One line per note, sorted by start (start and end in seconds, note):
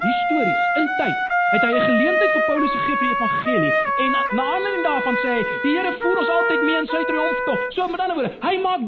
0.00 0.85 F5
0.85 1.28 F#5
1.29 1.72 F5
1.72 2.56 D#5
2.56 3.41 C#5
3.45 3.85 D#5
3.85 4.27 C#5
4.29 6.00 B4
6.00 6.86 A#4
6.88 7.74 B4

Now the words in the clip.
histories, in tyd het hy 'n geleentheid vir Paulus gegee vir die evangelie. En na aanleiding daarvan sê hy, die Here voer ons altyd mee in sy triomftog. So met ander woorde, hy maak